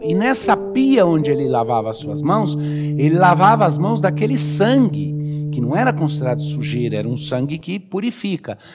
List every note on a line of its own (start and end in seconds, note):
0.00 0.40 A3
0.42 1.19 G3
1.19 1.99 A3
1.99 7.59 D3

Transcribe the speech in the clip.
E nessa pia onde ele lavava as suas mãos, ele lavava as mãos daquele sangue, que não era considerado sujeira, era um sangue que purifica.